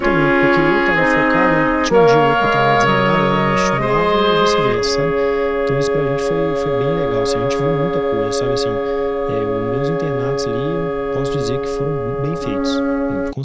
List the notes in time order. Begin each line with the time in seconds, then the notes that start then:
0.00 C#4 F4 G#4 C#5
0.94 C4 D#4 D#5
1.89 A#3 A#4 C#5 F5
2.40 G#3
2.86 F#3 D#5
3.78 G#3 G#4 C5
4.75 C#3 C#5 F5
12.39 C#4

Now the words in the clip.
também, porque eu tava focada, tinha um dia ou outro que eu tava mais desanimado, e ela me estimulava e vice-versa, sabe? Então isso pra gente foi, foi bem legal, assim, a gente viu muita coisa, sabe assim, é, os meus internatos ali, eu posso dizer que foram bem feitos, assim, com